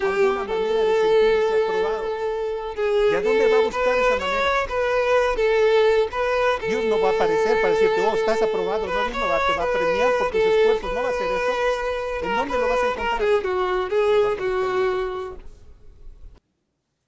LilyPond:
\new Staff \with { instrumentName = "violin" } { \time 4/4 \tempo 4 = 125 g'4 a'2.~ | a'4.~ a'16 gis'4 a'4 b'16~ | b'8. cis''4 b'4. a'8.~ | a'8. b'4 a'2~ a'16~ |
a'2~ a'8 b'8 cis''4 | b'4. a'4 b'4.~ | b'4. ais'8 b'4 ais'8 gis'8 | fis'4 gis'4 fis'2 | }